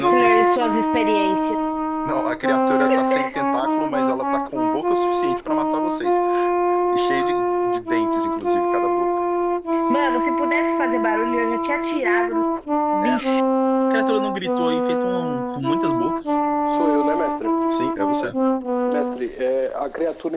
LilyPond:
\new Staff \with { instrumentName = "saxophone" } { \time 4/4 \tempo 4 = 100 f'4 dis'2. | c'4. cis'8 dis'8 c'8 cis'8 dis'8 | f'4 dis'4 f'2~ | f'4 e'4 f'2 |
e'1 | f'8 e'8 d'4 c'2 | b2 e'4 d'4~ | d'4 e'4 d'8 c'8 b4 | }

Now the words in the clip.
não. Hitler e suas experiências. Não, a criatura tá sem tentáculo, mas ela tá com boca o suficiente para matar vocês. E cheia de, de dentes, inclusive, cada boca. Mano, se pudesse fazer barulho, eu já tinha tirado. No Bicho. A criatura não gritou aí, feito um, com muitas bocas. Sou eu, né, mestre? Sim, é você. Mestre, é, a criatura,